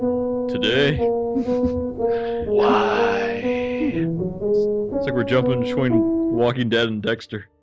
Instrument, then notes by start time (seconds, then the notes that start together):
tuba
0.00 B3
0.98 A#3
1.45 B3
1.98 A#3
2.45 G#3
2.95 A#3
3.42 B3
3.92 E3
4.18 F#3
4.40 G#3
4.91 C#4
5.39 B3
5.89 E4